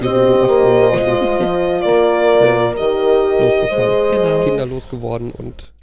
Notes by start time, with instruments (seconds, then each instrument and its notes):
0.00 bassoon C4, horn G4 C5, violin D#5
0.47 bassoon A#3
0.91 bassoon G#3, horn F4
1.38 bassoon F3
1.81 bassoon A#3, horn A#4, violin D5
2.76 bassoon D#3, horn G4, violin D#5
3.68 bassoon G#3, horn G#4 C5